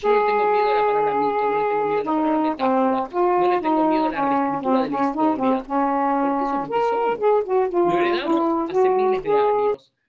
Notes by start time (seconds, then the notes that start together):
0.02 G#4
2.03 D#4
2.56 C4
3.11 F4
3.60 D#4
4.12 C#4
4.61 C4
4.88 C#4
5.14 D#4
5.36 C4
5.65 C#4
6.68 A#4
7.17 G#4
7.44 F#4
7.68 F4
8.21 E4
8.69 F#4
9.23 G#4